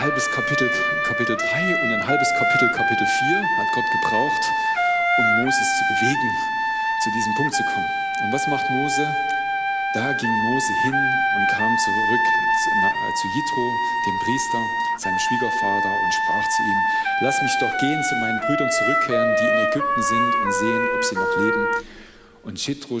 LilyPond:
\new Staff \with { instrumentName = "trumpet" } { \time 4/4 \tempo 4 = 88 d''2 e''4 f''4 | g''4 a''2 f''4 | g''4 a''2 g''4~ | g''2. a''4 |
g''4 a''2 ais''4~ | ais''2 a''2~ | a''4 g''4 fis''4 e''4 | dis''4 cis''4 b'4 ais'4 | }